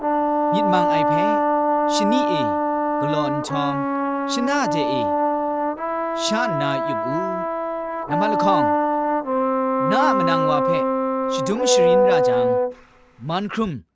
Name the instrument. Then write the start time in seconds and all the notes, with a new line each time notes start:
trombone
0.00 D4
3.49 C#4
4.61 D4
5.76 E4
8.09 D4
9.24 C4
11.55 B3